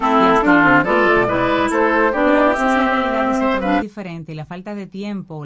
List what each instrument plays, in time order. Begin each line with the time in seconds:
0.00 bassoon A3, clarinet C4, oboe E4, flute A4
0.41 bassoon D4, clarinet D4, oboe F4
0.63 bassoon C4
0.83 bassoon B3, clarinet F4, oboe A4, flute D5
1.07 bassoon A3
1.27 bassoon G#3, clarinet E4, oboe B4
1.70 bassoon A3, oboe A4, flute C5
2.11 bassoon B3, clarinet D4, oboe G4, flute D5
2.52 clarinet C4, bassoon C4, flute E5
3.39 oboe C5
3.60 clarinet D4, oboe B4, flute F5